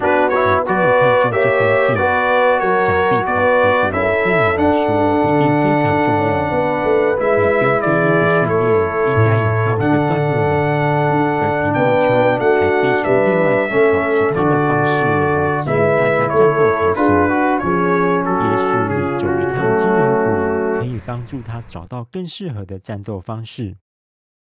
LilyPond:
<<
  \new Staff \with { instrumentName = "trumpet" } { \time 4/4 \tempo 4 = 92 b'8 cis''8 d''4 e''4 d''4 | cis''4 d''4 e''4 fis''4~ | fis''2. e''4 | d''4 cis''2 fis''4~ |
fis''2 g''4 fis''4 | e''2 d''2 | e''4 cis''4 b'4 cis''4 | a'4 gis'8 fis'2~ fis'8 | }
  \new Staff \with { instrumentName = "horn" } { \time 4/4 fis'4 b'4 cis''4 b'4 | ais'4 b'4 a'2~ | a'2 b'2 | gis'4 a'2.~ |
a'2 b'4 fis'4 | b'4 a'2. | b'4 a'4 gis'8 fis'8 gis'4 | fis'4 f'4 cis'2 | }
  \new Staff \with { instrumentName = "trombone" } { \time 4/4 d'8 e'8 fis'4 g'4 fis'4~ | fis'2 e'4 d'4~ | d'2. e'4~ | e'2. d'4~ |
d'1~ | d'4 cis'4 fis'2 | e'2 f'8 fis'8 cis'4~ | cis'2 a2 | }
  \new Staff \with { instrumentName = "tuba" } { \time 4/4 b2 ais4 b4 | fis4 b4 cis'4 d'4 | d4 d'8 cis'8 b8 a8 gis4 | e4 a4 a,4 d4~ |
d4 d'4 b4 a4 | g4 a4 d2 | gis4 a4 d'4 f4 | fis4 cis4 fis2 | }
>>